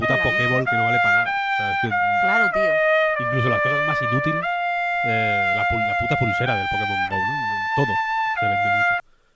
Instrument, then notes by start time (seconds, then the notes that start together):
trumpet
0.01 D#5
0.65 F5
1.25 G5
1.89 F5
2.52 D#5
3.15 D5
4.42 F5
6.45 G5
7.11 A5
8.36 F5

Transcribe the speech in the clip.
puta mil Pokéball que no vale para nada. O sea, es que Claro, tío. incluso las cosas más inútiles, eh, la, la puta pulsera del Pokémon Go, ¿no? Todo se vende mucho.